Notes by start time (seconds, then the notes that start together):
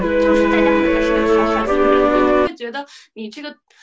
0.00 G#3 E4 B4
0.85 A3 C#5
1.26 A4
1.65 B3 D4 G4 D5
2.09 F#4